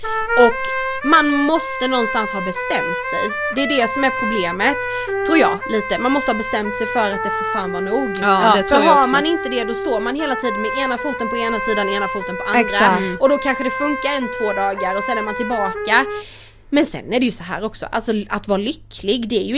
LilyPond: \new Staff \with { instrumentName = "trumpet" } { \time 4/4 \tempo 4 = 118 a'8 ais'8 c''4 d''4 c''4~ | c''4 b'4 c''8 d''8 e''8 c''8~ | c''4 b'4 g'4 c''4~ | c''4 b'4 a'4 g'4~ |
g'1 | a'8 c''4 b'8 c''2 | b'2 c''2 | b'4 c''4 b'8 a'8 gis'4 | }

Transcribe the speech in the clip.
Och man måste någonstans ha bestämt sig. Det är det som är problemet, tror jag lite. Man måste ha bestämt sig för att det får fan vara nog. Ja, det för har man inte det då står man hela tiden med ena foten på ena sidan, ena foten på andra. Exakt. Och då kanske det funkar en, två dagar och sen är man tillbaka. Men sen är det ju så här också, alltså att vara lycklig det är ju